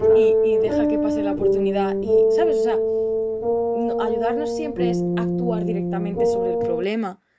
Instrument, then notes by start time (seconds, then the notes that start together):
tuba
0.00 A3
0.68 D4
1.39 G3
2.06 A3
3.42 A#3
4.77 F3
6.16 A#3